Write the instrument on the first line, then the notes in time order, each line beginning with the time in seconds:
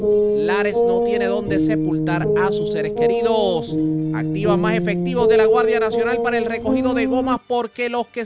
tuba
0.00 G#3
0.72 A#3
1.46 D#3
2.22 G#3
2.96 A#3
3.68 D#3
4.43 F3
5.18 A3
5.91 A#3
6.66 C4